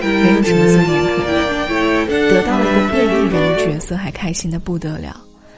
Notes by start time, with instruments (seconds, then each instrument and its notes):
0.00 cello G3, viola E4, violin A#4 G5
0.42 cello F3, viola F4, violin A4 A5
0.85 cello A#3, violin D5
1.26 viola E4, violin G5
1.48 viola D4
1.68 cello A3, viola E4, violin C#5
2.06 cello D4, viola D4, violin A4 F#5
2.48 cello G3, violin B4 E5
2.91 cello A3, viola C#4, violin A4
3.10 violin G4
3.30 cello B3, viola D4, violin F#4 D5
3.51 cello A3, viola F#4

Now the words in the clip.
没有什么尊严可言。得到了一个变异人的角色，还开心的不得了。